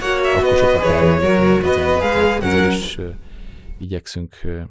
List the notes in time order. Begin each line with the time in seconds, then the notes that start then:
0.00 A#3 F#4 C#5 F#5
0.24 E5
0.38 B3 B4 D#5
0.78 G#4 C#5
0.84 E3
1.21 F#3 F#4 A#4
1.61 B3 B4 D#5
1.99 G#3 G#4 F5
2.40 F#3 C#4 A#4 F#5